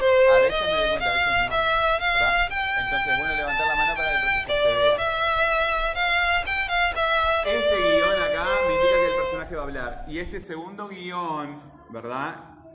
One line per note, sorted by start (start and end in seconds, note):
0.00 0.49 C5
0.49 0.99 D#5
0.99 1.49 F5
1.50 1.99 E5
1.99 2.49 F5
2.50 3.47 G5
3.47 3.95 A5
3.95 4.45 G5
4.48 4.97 D5
4.98 5.94 E5
5.94 6.44 F5
6.46 6.68 G5
6.68 6.93 F5
6.95 7.44 E5
7.44 8.43 D5
8.44 9.43 C5